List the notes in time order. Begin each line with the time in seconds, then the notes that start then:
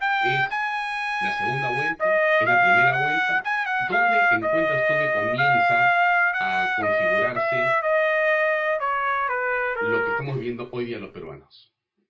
0.00 G5
0.50 G#5
1.99 D#5
2.45 F5
2.92 F#5
3.44 G#5
3.66 F#5
3.91 F5
4.41 D#5
5.37 F5
6.33 F#5
6.82 D#5
7.35 E5
7.82 D#5
8.80 C#5
9.28 B4
9.75 A#4